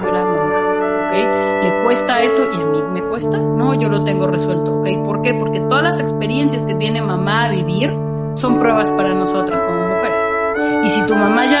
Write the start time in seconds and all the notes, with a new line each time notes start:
0.00 F#3 D4 A4 D5
0.80 E5
1.08 G3 B4
2.13 A3 C#4 A4
2.62 D5
3.16 D3 A3 F#4
8.43 D4 F#4 A4
9.49 C#4 E4 E5
10.54 D4 F#5
11.09 E4 G5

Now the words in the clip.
ver a mamá. ¿Ok? Le cuesta esto y a mí me cuesta, no, yo lo tengo resuelto, ¿ok? ¿Por qué? Porque todas las experiencias que viene mamá a vivir son pruebas para nosotras como mujeres. Y si tu mamá ya